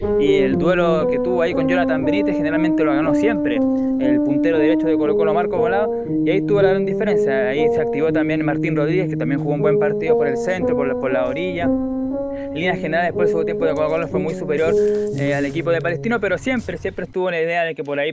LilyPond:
\new Staff \with { instrumentName = "tuba" } { \time 4/4 \tempo 4 = 119 gis8 g8 f4 b4 c'4 | d'4 dis'4 d'4 c'4 | d'4 dis'4 gis4 ais4 | dis4 g4 gis4 ais4 |
dis2. gis4 | ais4 b4 cis'4 c'4 | cis'4 fis4 gis4 cis'4 | fis4 gis4 cis2 | }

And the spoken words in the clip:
Y el duelo que tuvo ahí con Jonathan Benítez generalmente lo ganó siempre. El puntero derecho de Colo Colo, Marcos Volados. Y ahí tuvo la gran diferencia. Ahí se activó también Martín Rodríguez, que también jugó un buen partido por el centro, por la, por la orilla. En líneas generales, después el segundo tiempo de Colo Colo fue muy superior eh, al equipo de Palestino, pero siempre, siempre estuvo la idea de que por ahí